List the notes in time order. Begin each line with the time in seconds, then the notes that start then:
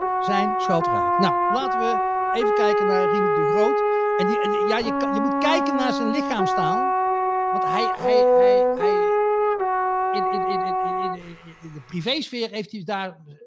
0.00 F#4
0.79 F4
1.60 F#4
2.40 G#4
4.83 C#4
6.37 F#4
8.01 B3
8.79 G#4
9.59 F#4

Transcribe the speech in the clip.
zijn schatrijk. Nou, laten we even kijken naar Rink de Groot. En die, die- ja, je, je moet kijken naar zijn lichaamstaal. Want hij, hij, hij, hij in, in, in, in, de privésfeer heeft hij daar